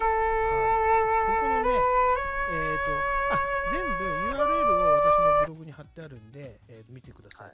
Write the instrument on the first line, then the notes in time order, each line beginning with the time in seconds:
flute
0.00 A4
1.63 B4
2.15 C#5
4.37 D5